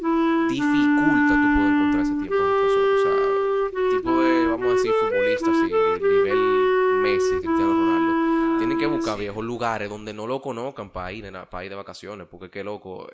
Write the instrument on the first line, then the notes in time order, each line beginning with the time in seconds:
clarinet
0.00 E4
0.56 D4
2.28 G4
3.72 F#4
4.03 E4
4.57 F#4
4.84 A4
5.11 B4
5.40 E4
5.69 A4
6.00 G4
6.27 F#4
7.42 E4